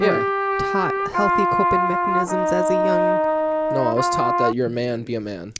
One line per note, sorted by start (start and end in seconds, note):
0.00 1.10 G4
1.13 2.26 F4
2.27 3.96 D#4
3.96 4.52 F4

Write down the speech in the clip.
Yeah. weren't taught healthy coping mechanisms as a young. no, I was taught that you're a man, be a man.